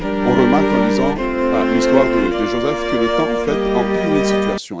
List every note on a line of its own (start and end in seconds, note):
0.00 1.15 G3
0.00 1.17 D4
0.00 1.17 G4
0.00 1.15 A#4
1.15 2.31 A3
1.15 2.30 C4
1.15 3.47 F4
1.15 2.31 C5
2.30 4.58 A#3
2.30 3.46 A#3
2.30 3.46 D5
3.46 4.58 G3
3.46 4.58 G4
3.46 4.58 D#5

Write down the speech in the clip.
on remarque en lisant ah, l'histoire de, Joseph que le temps en fait empire une situation.